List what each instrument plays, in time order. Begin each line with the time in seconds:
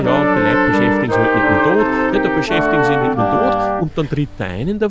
0.00 bassoon F#3, clarinet D4, oboe A4, flute D5
0.34 flute C5
0.70 bassoon G3, flute A#4
1.05 bassoon D#3, clarinet D#4, oboe G4, flute C5
1.40 bassoon D3
1.77 bassoon C3, oboe A4
2.10 oboe G4, flute A#4
2.45 bassoon D3, clarinet A3, oboe F#4, flute A4
2.81 clarinet A#3
2.98 clarinet C4
3.14 bassoon G2, clarinet A#3, oboe D4, flute G4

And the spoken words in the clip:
ja, und die Leute beschäftigen sich halt nicht mit dem Tod, ja, da beschäftigen sie nicht mit dem Tod und dann tritt der ein in der